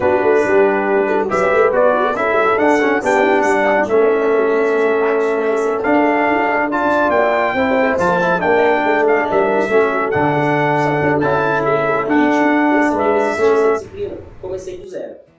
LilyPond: <<
  \new Staff \with { instrumentName = "trumpet" } { \time 4/4 \tempo 4 = 139 b'2. e''4 | d''4 e''4 fis''4 g''4 | fis''4 e''2.~ | e''4. f''2 a''8~ |
a''8 g''2 a''4 g''8~ | g''4 f''8 e''2 fis''8~ | fis''2 a''4 e''4 | fis''2 e''2 | }
  \new Staff \with { instrumentName = "horn" } { \time 4/4 fis'4 g'4. a'8 b'4~ | b'4 a'2 g'4 | d''4 a'2.~ | a'2.~ a'8 d''8~ |
d''4. c''2 ais'8~ | ais'8 a'4 ais'4 a'4.~ | a'1~ | a'2 b'4 a'4 | }
  \new Staff \with { instrumentName = "trombone" } { \time 4/4 d'2. g'4 | fis'4 e'4 d'8 cis'8 d'4~ | d'4 cis'2.~ | cis'4. d'2 f'8~ |
f'4. e'4 f'8 e'8 d'8~ | d'2~ d'8 cis'4 d'8~ | d'2 e'2 | d'2. cis'4 | }
  \new Staff \with { instrumentName = "tuba" } { \time 4/4 b8 a8 g2 fis8 a8 | b4 cis'4 d'4 b4 | g4 a2.~ | a4. d'2~ d'8~ |
d'8 ais4 c'4 f4 ais8~ | ais8 a4 g4 a4 d8~ | d4. d'8 cis'2 | d'2 gis4 a4 | }
>>